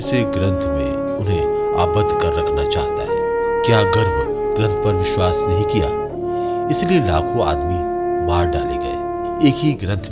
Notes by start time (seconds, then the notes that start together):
0.02 C#4
1.23 G#4
3.07 A#4
4.25 G#4
6.11 F4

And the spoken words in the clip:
से ग्रंथ में उन्हें आबद्ध कर रखना चाहता है। क्या गर्व ग्रंथ पर विश्वास नहीं किया? इसलिए लाखों आदमी मार डाले गए। एक ही ग्रंथ